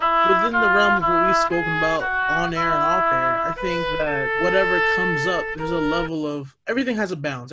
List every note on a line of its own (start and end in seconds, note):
0.00 0.49 E4
0.52 1.00 F4
1.00 1.50 E4
1.50 1.99 G#4
1.99 2.50 F#4
2.55 3.56 E4
3.56 4.05 B4
4.05 5.58 A4
5.58 6.09 A#4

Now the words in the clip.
within the realm of what we've spoken about on air and off air, I think that whatever comes up, there's a level of everything has a balance.